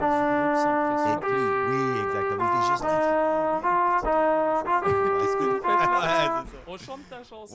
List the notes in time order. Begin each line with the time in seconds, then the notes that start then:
0.00 D4
1.22 G4
2.39 F4
2.82 D#4
3.63 F4
4.04 D#4
4.65 F4
4.82 G4
5.63 F4
6.04 E4